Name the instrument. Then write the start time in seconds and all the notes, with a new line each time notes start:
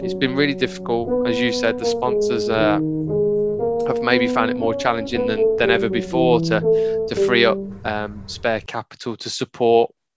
tuba
0.00 F#3
1.07 B3
1.81 A#3
2.04 G#3
2.56 D#3
3.08 G#3
3.59 A#3
4.09 B3
4.59 C#4
5.14 B3
5.35 A3
5.63 G3
5.88 F#3
6.11 E3
6.61 A3
7.15 G3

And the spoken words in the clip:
It's been really difficult. As you said, the sponsors uh, have maybe found it more challenging than, than ever before to, to free up um, spare capital to support